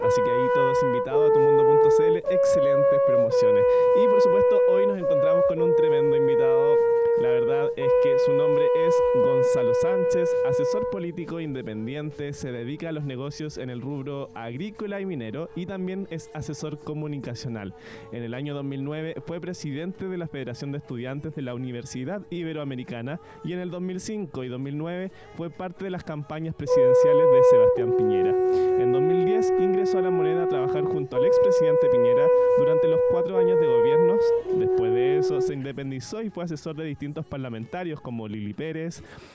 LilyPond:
\new Staff \with { instrumentName = "horn" } { \time 4/4 \tempo 4 = 54 b'4 a'4 cis''4 b'4~ | b'8 cis''8 ais'2 b'4~ | b'2 a'2~ | a'1~ |
a'1~ | a'1 | b'4 fis'2. | b'2 ais'4 fis'4 | }